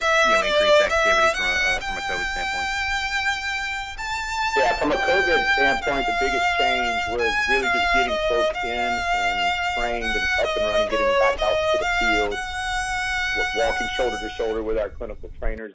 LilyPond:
\new Staff \with { instrumentName = "violin" } { \time 4/4 \tempo 4 = 132 e''4 d''4 e''4 fis''4 | g''1~ | g''8. a''2 g''4~ g''16~ | g''8. f''2. gis''16~ |
gis''8. f''4 dis''4 f''4~ f''16~ | f''2 fis''4 dis''4 | cis''4 dis''4 f''4 fis''4~ | fis''1 | }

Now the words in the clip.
you know, increased activity from a uh, from a COVID standpoint? Yeah. From a COVID standpoint, the biggest change was really just getting folks in and trained and up and running, getting back out into the field, walking shoulder to shoulder with our clinical trainers.